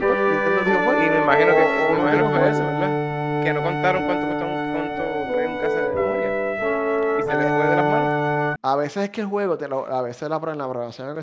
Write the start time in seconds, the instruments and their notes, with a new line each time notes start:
0.00 tuba G3, trombone G4, horn B4, trumpet D5
0.62 tuba F#3, trombone D4, horn A4
1.29 tuba A3, trumpet E5
1.53 trombone C#4
1.96 tuba D3, trombone D4, trumpet F#5
3.96 tuba D4
4.93 tuba C#4
5.27 tuba B3, horn B4
5.60 tuba A3
5.93 tuba G3, trumpet E5
6.58 tuba A3, trombone C#4, horn A4
7.25 tuba D3, trombone D4, trumpet F#5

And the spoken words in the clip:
Y pues Nintendo dijo, pues, Y me imagino o, que, o me no imagino fue eso, ¿verdad? Que no contaron cuánto costó un, cuánto trae un casa de memoria. Y se les Eh, fue de las manos. A veces es que el juego, te lo- a veces la, en la programación que